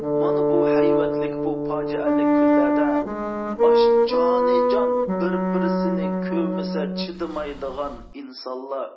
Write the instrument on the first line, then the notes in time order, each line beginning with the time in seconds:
bassoon
0.00 D3
2.03 D4
3.05 G#3
3.57 A#3
4.07 B3
5.06 F#3